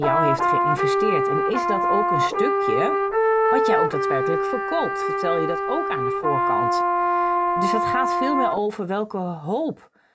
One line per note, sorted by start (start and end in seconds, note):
0.02 0.39 E4
0.39 0.78 F4
0.78 1.53 G4
1.53 2.31 F4
2.34 3.12 G4
3.12 3.90 A4
3.90 6.23 G4
6.23 8.56 F4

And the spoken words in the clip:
jou heeft geïnvesteerd? En is dat ook een stukje wat jij ook daadwerkelijk verkoopt? Vertel je dat ook aan de voorkant? Dus het gaat veel meer over welke hoop